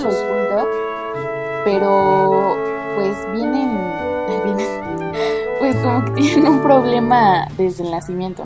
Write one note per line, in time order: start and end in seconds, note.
0.00 0.57 G#3
0.00 0.56 B3
0.00 0.58 B4
0.00 0.57 E5
0.56 1.14 A3
0.56 1.70 E4
0.56 3.97 A4
0.56 1.14 C#5
1.14 1.69 C#3
1.14 1.71 E5
1.69 1.98 F#3
1.69 2.27 D4
1.69 2.28 F#5
1.99 2.26 D3
2.26 3.38 A3
2.26 3.40 C#4
2.26 3.42 E5
3.38 3.67 D4
3.38 5.40 D4
3.38 4.56 F#5
3.70 3.99 C#4
3.97 4.25 B3
3.97 4.83 B4
4.25 4.54 A3
4.54 4.82 G3
4.54 4.81 E5
4.81 5.12 E3
4.81 5.15 G4
4.81 4.95 F#5
4.99 5.13 G5
5.12 5.69 A3
5.12 6.01 A4
5.12 6.13 E5
5.43 5.71 B3
5.71 6.27 A2
5.71 6.28 C#4
6.01 6.30 G4
6.13 7.42 D5
6.27 7.42 D3
6.27 7.43 A3
6.27 7.45 F#4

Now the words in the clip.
los bulldog, pero pues vienen, vienen, pues como que tienen un problema desde el nacimiento,